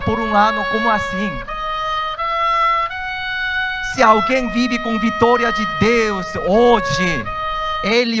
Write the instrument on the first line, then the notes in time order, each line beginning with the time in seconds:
oboe
0.00 C#5
1.47 D#5
2.17 E5
2.89 F#5
3.96 E5
4.33 D#5
6.52 C#5
7.24 D#5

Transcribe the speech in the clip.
por um ano como assim. Se alguém vive com vitória de Deus hoje, ele